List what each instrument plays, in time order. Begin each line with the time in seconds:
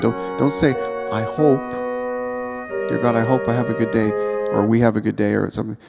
0.00 tuba F#3, trombone C#4, horn A#4, trumpet F#5
0.68 tuba A#3, trombone F#4, horn C#5
1.36 tuba B3, horn B4, trumpet D#5
2.67 tuba G3, trombone A#4, horn C#5
4.01 tuba G#3, trombone G#4, horn C5